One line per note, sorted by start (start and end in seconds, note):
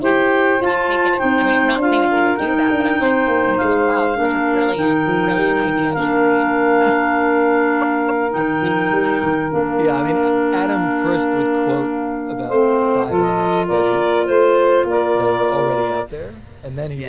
0.00 0.59 E4
0.00 0.59 G4
0.00 2.08 C5
0.00 0.62 G5
0.59 1.17 F4
0.59 1.20 F4
0.59 1.18 A5
1.17 1.76 C4
1.17 1.76 D#4
1.17 1.78 G5
1.76 2.35 D4
1.76 2.38 F4
1.76 2.37 F5
2.10 2.99 A#4
2.37 2.68 D#4
2.37 4.14 D#4
2.37 3.56 G5
2.70 2.99 D4
2.99 3.27 C4
2.99 4.18 C5
3.27 3.56 A#3
3.57 4.17 G#3
3.57 4.76 F5
4.14 4.75 A#3
4.14 4.74 D4
4.14 12.48 A#4
4.75 5.05 D#3
4.75 5.95 D#4
4.75 5.93 G5
5.07 5.36 F3
5.37 5.64 G3
5.64 5.94 D#3
5.93 8.34 A#3
5.93 8.30 D4
5.93 8.30 F5
8.30 8.61 D#3
8.30 9.48 D#4
8.30 9.51 G5
8.61 8.91 F3
8.91 9.21 G3
9.22 9.52 D#3
9.51 12.49 A#3
9.51 12.48 D4
9.51 13.20 F5
12.48 13.09 A3
12.48 13.09 C4
12.48 13.07 C5
13.08 13.69 F3
13.08 16.06 F4
13.08 13.66 A4
13.20 13.65 D#5
13.66 14.28 A#3
13.66 14.25 A#4
13.66 14.25 D5
14.25 14.84 A3
14.25 14.84 C5
14.25 14.87 C5
14.84 16.03 A#3
14.84 16.08 A#4
14.84 16.08 D5